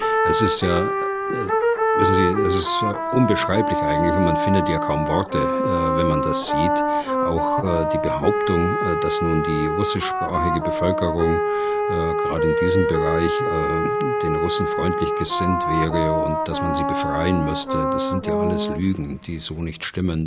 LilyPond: \new Staff \with { instrumentName = "trombone" } { \time 4/4 \tempo 4 = 102 a'4 g'4. a'16 ais'16 a'4 | g'8 f'8 e'4 d'2~ | d'4 c'2 d'4 | c'8 d'8 dis'4 gis'2~ |
gis'4 fis'8 f'8 dis'4 gis'4~ | gis'4 ais'4 gis'2~ | gis'2 f'4 dis'4 | cis'2 c'4 gis4 | }